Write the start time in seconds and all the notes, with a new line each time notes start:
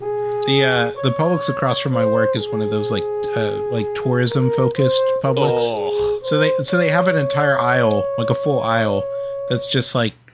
0.01 G#4
0.95 C#5
1.91 C5
2.36 G#4
4.27 A#4
4.75 C5
5.23 A#4
5.73 G#4
6.21 C5
6.66 C#5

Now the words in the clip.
The uh the Publix across from my work is one of those like uh like tourism focused Publix. Oh, So they so they have an entire aisle, like a full aisle, that's just like